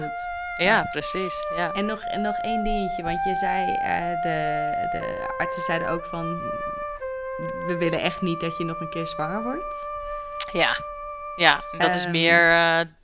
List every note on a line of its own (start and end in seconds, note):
0.00 0.97 F5
0.99 1.99 D5
2.00 3.00 F5
3.00 4.00 G5
4.00 5.00 F5
5.00 5.98 C5
5.98 6.98 D5
7.00 8.00 C5
8.00 11.96 D5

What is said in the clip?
Goed. Ja, precies. Ja. En, nog, en nog één dingetje, want je zei, uh, de, de artsen zeiden ook van, we willen echt niet dat je nog een keer zwanger wordt. Ja, ja en dat is ehm, meer uh,